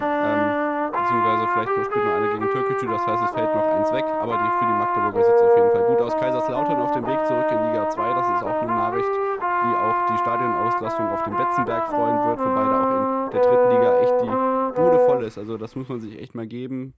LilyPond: \new Staff \with { instrumentName = "trombone" } { \time 4/4 \tempo 4 = 126 d'2 f'4. g'8 | gis'4 g'4 f'4 dis'4~ | dis'4 f'4.~ f'16 ais4~ ais16~ | ais8. dis'4 d'4 dis'4~ dis'16~ |
dis'8. f'4 dis'8 f'8 g'4 f'16~ | f'2~ f'8. e'4 f'16~ | f'8 e'8 d'4 c'2 | b2 c'4 b4 | }